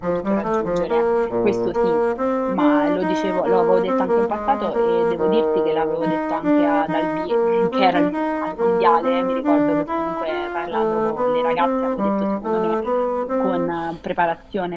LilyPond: \new Staff \with { instrumentName = "bassoon" } { \time 4/4 \tempo 4 = 140 f8 g8 a8 f8 ais4 ais,4 | ais4 c'4 d'4 dis'4 | ais4 c'8 ais8 gis4 ais4 | dis2 dis'4 d'4 |
dis'4 ais4 c'8 d'8 dis'4 | ais4 c'4 d'4 e'4 | f'4 a4 b4 c'4 | g4 a4 b4 c'4 | }